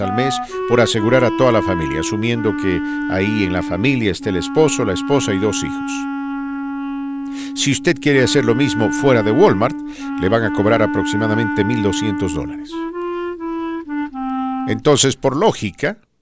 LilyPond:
\new Staff \with { instrumentName = "clarinet" } { \time 4/4 \tempo 4 = 130 b4 fis'4 e'2~ | e'4 d'2.~ | d'4 cis'2.~ | cis'1~ |
cis'4. d'2~ d'8~ | d'4. cis'4 d'4.~ | d'2.~ d'8 e'8 | f'4 e'4 d'8 c'4. | }